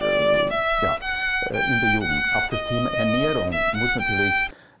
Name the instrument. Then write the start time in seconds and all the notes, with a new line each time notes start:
violin
0.00 D5
0.50 E5
1.01 F#5
1.53 G5
2.00 F#5
2.51 D#5
3.51 E5
3.74 F#5
3.98 G5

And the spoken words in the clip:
äh, ja, äh, in der Jugend. Auch das Thema Ernährung muss natürlich äh,